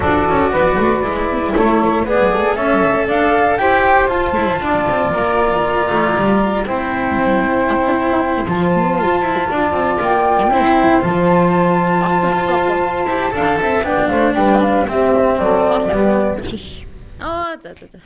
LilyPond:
<<
  \new Staff \with { instrumentName = "flute" } { \time 4/4 \tempo 4 = 117 d''2. cis''4 | b'8 a'8 e''4 f''4 g''4 | a''2 ais''2~ | ais''4 g''2.~ |
g''8 a''2. g''8~ | g''4. a''2~ a''8~ | a''2. g''8 f''8 | g''8 f''8 e''4 d''2 | }
  \new Staff \with { instrumentName = "saxophone" } { \time 4/4 a'4 b'2 a'4 | d''4 cis''4 d''4 c''4~ | c''4 d''2.~ | d''4 c''2.~ |
c''2~ c''8 d''4.~ | d''8 c''2.~ c''8~ | c''2 f''8 e''8 d''8 c''8 | b'4 g'4 a'4 g'4 | }
  \new Staff \with { instrumentName = "cello" } { \time 4/4 fis'2 e'2 | gis'4 a'2 g'4 | f'1~ | f'4 e'2.~ |
e'8 f'2.~ f'8~ | f'8 e'4 f'2~ f'8~ | f'4. g'8 a'4 d'4~ | d'4 c'2 b4 | }
  \new Staff \with { instrumentName = "double bass" } { \time 4/4 d'8 cis'8 b8 a8 gis4 a4 | b4 cis'4 d'4 e'4 | f'8 e'8 d'8 c'8 ais4. a8 | g4 c'2.~ |
c'8 f4 f'8 e'8 d'8 c'8 ais8~ | ais8 c'4 f2~ f8 | f'4. e'8 d'8 c'8 b8 a8 | g4 c'4 fis4 g4 | }
>>